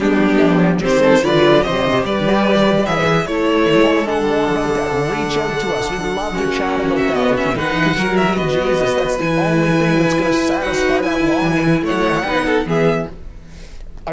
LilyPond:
<<
  \new Staff \with { instrumentName = "violin" } { \time 4/4 \tempo 4 = 147 g'2 c''4 d''4 | dis''4 d''2 e''4 | cis''2 fis''2~ | fis''1~ |
fis''4 e''8 dis''8 e''8 fis''4. | e''8 dis''2 gis''4.~ | gis''2 fis''4 gis''4~ | gis''4 fis''2 e''4 | }
  \new Staff \with { instrumentName = "violin" } { \time 4/4 d'2 g'8 a'8 b'4 | c''4 b'2. | a'1~ | a'2.~ a'8 fis'8~ |
fis'2~ fis'8 b'4 ais'8~ | ais'8 b'2.~ b'8~ | b'1~ | b'4 cis''4 b'8 a'8 gis'4 | }
  \new Staff \with { instrumentName = "viola" } { \time 4/4 b2 c'4 f'4 | g'2. gis'4 | e'2 d'2~ | d'2.~ d'8 cis'8~ |
cis'4. b8 cis'8 dis'4 fis'8~ | fis'2~ fis'8 e'4.~ | e'2 fis'4 e'4~ | e'2 dis'4 b4 | }
  \new Staff \with { instrumentName = "cello" } { \time 4/4 g4 f4 dis4 d4 | c4 g2 e4 | a2 d2~ | d2.~ d8 ais8~ |
ais4. b4 dis8 e8 fis8~ | fis8 b2 e4.~ | e4 e'4 dis'4 e'4 | e4 a4 b4 e4 | }
>>